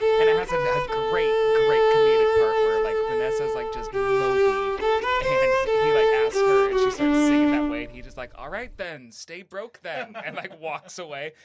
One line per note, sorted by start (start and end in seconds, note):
0.00 0.43 A4
0.48 0.87 B4
0.87 3.91 A4
3.92 4.79 G4
4.80 5.01 A4
5.01 5.23 B4
5.23 5.66 C5
5.66 6.31 A4
6.33 6.72 G4
6.72 6.93 F#4
6.98 7.85 D4